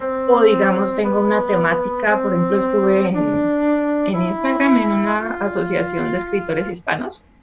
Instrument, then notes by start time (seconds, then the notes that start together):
bassoon
0.00 C4
1.03 B3
2.07 C4
3.13 D4
4.13 E4
5.18 F4